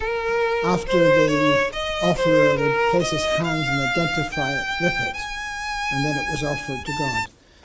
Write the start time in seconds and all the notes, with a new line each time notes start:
0.00 A#4
0.86 C5
1.28 C#5
1.73 D#5
2.16 C5
2.57 A#4
3.00 D#5
3.44 F5
4.31 G5
5.13 G#5
6.86 A5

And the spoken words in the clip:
after the offerer would place his hands and identify it with it, and then it was offered to God.